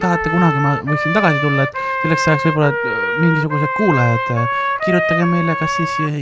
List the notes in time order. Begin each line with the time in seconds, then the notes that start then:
0.00 A4
0.87 D5
1.74 C5
2.61 A#4
3.49 C5
4.34 C#5
4.79 D#5
5.21 C#5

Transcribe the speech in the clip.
tahate kunagi, ma võiksin tagasi tulla, et selleks ajaks võib-olla äh, mingisugused kuulajad, kirjutage meile kas siis eh,